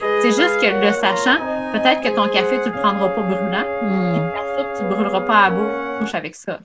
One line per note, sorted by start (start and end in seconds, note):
0.00 0.68 G#3
0.00 0.67 G#4
0.00 0.68 B4
0.00 0.35 D#5
0.37 0.68 F5
0.67 1.36 A#3
0.67 1.02 F#4
0.67 1.37 C#5
0.67 1.02 F#5
1.02 1.36 F4
1.02 1.35 A#5
1.35 2.07 C4
1.35 2.03 D#4
1.35 2.03 D#5
1.35 2.37 G#5
2.03 2.75 G#3
2.03 5.44 G#4
2.03 2.71 C5
2.37 2.72 F#5
2.72 4.78 C#4
2.72 6.12 C#5
2.72 5.44 F5
4.78 5.45 B3
5.44 6.12 A#3
5.44 6.12 C#4
5.44 6.12 F#5